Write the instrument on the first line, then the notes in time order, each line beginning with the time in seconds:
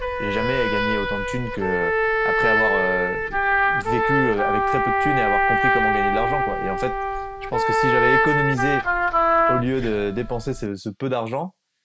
oboe
0.00 B4
1.60 A4
3.31 G4
3.84 A4
4.37 G4
7.52 A4
8.56 G4
8.84 F4
9.11 E4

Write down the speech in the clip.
j'ai jamais gagné autant de thunes que euh, après avoir euh, vécu euh, avec très peu de thunes et avoir compris comment gagner de l'argent quoi et en fait je pense que si j'avais économisé au lieu de dépenser ce, peu d'argent